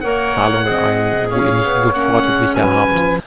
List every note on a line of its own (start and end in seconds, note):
0.00 0.64 A#3
0.00 0.63 A#4
0.00 0.66 C#5
0.00 1.28 F#5
0.63 1.28 C4
0.63 1.91 G#4
0.63 1.29 D#5
1.29 1.62 C#4
1.29 2.57 C#5
1.29 1.93 F5
1.63 1.94 B3
1.93 2.23 A#3
1.93 3.20 C#4
1.93 2.54 F#5
2.23 2.55 G#3
2.54 2.91 F#3
2.54 3.20 B4
2.54 3.18 G#5
2.91 3.20 F3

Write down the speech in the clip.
Zahlungen ein, wo ihr nicht sofort sicher habt,